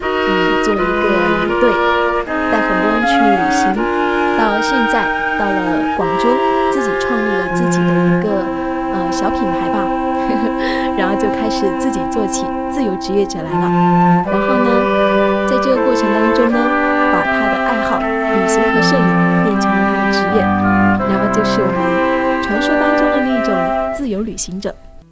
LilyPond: <<
  \new Staff \with { instrumentName = "flute" } { \time 4/4 \tempo 4 = 80 dis''2 d''4 dis''4 | f''8 fis''8 gis''4 g''4. gis''8 | ais''4 gis''2 g''4~ | g''1~ |
g''2 a''4 d''4~ | d''4 c''4 d''4 e''4~ | e''4 d''2. | c''2 d''4 e''4 | }
  \new Staff \with { instrumentName = "oboe" } { \time 4/4 ais'4 b'4 ais'4 gis'4~ | gis'4 ais'2. | c''1~ | c''1~ |
c''2. b'4~ | b'4 a'4 g'2 | a'2 g'4. f'8 | e'4 g'2. | }
  \new Staff \with { instrumentName = "clarinet" } { \time 4/4 fis'4 f'2 dis'4 | cis'8 dis'8 f'4 dis'2 | g'2 f'4 e'4~ | e'1~ |
e'2 f'4 g'4~ | g'4 e'4 d'4 c'4~ | c'2. b4 | g4 e'4 d'4 c'4 | }
  \new Staff \with { instrumentName = "cello" } { \time 4/4 dis'4 gis4 ais4 c'4 | cis'4 d'4 dis'2 | e'4 f'4 f4 c'4~ | c'1~ |
c'2 f4 g4~ | g4 a4 b4 c'4 | a4 f4 g4 g,4 | c4 c'4 b4 c'4 | }
>>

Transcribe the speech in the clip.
嗯，做一个领队，带很多人去旅行，到现在到了广州，自己创立了自己的一个呃小品牌吧，然后就开始自己做起自由职业者来了。然后呢，在这个过程当中呢，把他的爱好旅行和摄影变成了他的职业，然后就是我们传说当中的那种自由旅行者。